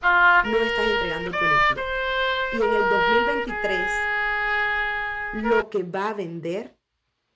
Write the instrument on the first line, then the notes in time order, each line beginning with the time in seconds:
oboe
0.02 F4
0.43 A#4
1.32 D5
1.76 C5
2.60 A#4
3.48 G#4
5.43 A#4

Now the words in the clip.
no estás entregando tu energía. Y en el 2023, lo que va a vender